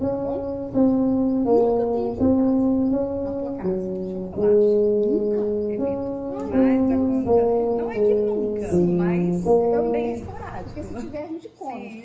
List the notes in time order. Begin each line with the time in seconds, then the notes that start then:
0.00 C#4
0.74 C4
1.45 A#3
2.19 C4
2.90 C#4
3.62 F#3
4.36 G#3
5.78 C#4
6.53 C4
7.25 A#3
7.94 G#3
8.70 F3
9.45 A#3